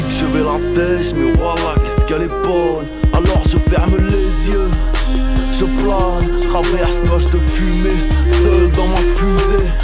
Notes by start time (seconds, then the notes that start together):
0.01 C4
0.46 F4
1.14 E4
1.39 G#4
2.29 G4
2.52 F4
2.76 D#4
5.04 C4
5.95 F4
7.33 D#4
8.24 F4
8.71 D#4
8.95 F4
9.16 G4